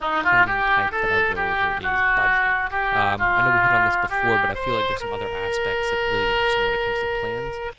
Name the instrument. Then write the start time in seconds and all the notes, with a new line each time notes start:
oboe
0.00 D#4
0.23 F4
0.46 G4
0.91 A4
1.35 G4
1.82 F#4
2.70 G4
3.18 F4
4.09 G4
4.54 C5
4.99 A#4